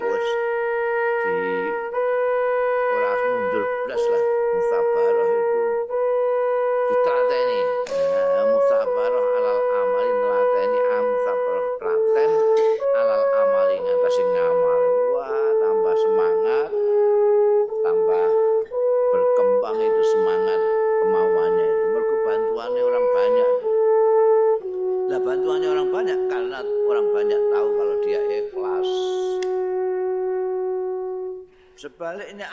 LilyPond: \new Staff \with { instrumentName = "horn" } { \time 4/4 \tempo 4 = 61 ais'2 b'2 | ais'2 b'2 | cis''4 b'2. | a'4 cis''4 b'4. a'8~ |
a'4 gis'4 a'4 b'4 | a'2. b'4 | a'4 fis'2 gis'4~ | gis'4 fis'2. | }